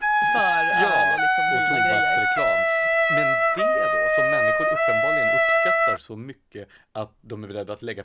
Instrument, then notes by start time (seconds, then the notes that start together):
trumpet
0.00 G#5
1.17 F#5
2.36 E5
3.57 D#5
4.75 E5